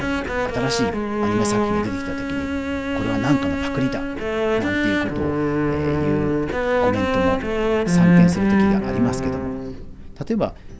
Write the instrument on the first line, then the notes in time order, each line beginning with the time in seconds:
cello
0.00 C#4
0.27 B3
0.49 A#3
0.93 G#3
1.85 C#4
4.19 A3
4.62 D4
5.09 D3
6.52 B3
6.94 C4
7.42 A3
7.86 F3
8.35 G3
8.79 C3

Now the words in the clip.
新しいアニメ作品が出てきた時に、これは何かのパクリだなんていうことを、えー、言うコメントも散見する時がありますけども、例えば